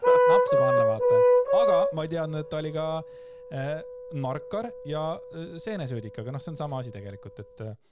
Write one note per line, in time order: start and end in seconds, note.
0.02 0.46 B4
0.46 0.94 C#5
0.99 1.45 B4
1.45 1.93 C#5
1.93 7.68 B4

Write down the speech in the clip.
napsu panna, vaata. Aga ma ei teadnud, et ta oli ka äh, narkar ja äh, seenesöödik, aga noh, see on sama asi tegelikult, et,